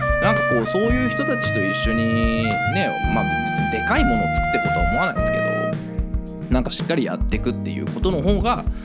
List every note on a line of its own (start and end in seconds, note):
0.00 0.61 D5
0.64 2.43 D#5
2.43 2.72 F5
2.72 3.93 G5
3.94 5.15 F5
5.15 5.75 D#5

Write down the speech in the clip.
なんかこうそういう人たちと一緒にねまあ別にでかいものを作ってことは思わないですけどなんかしっかりやっていくっていうことの方が、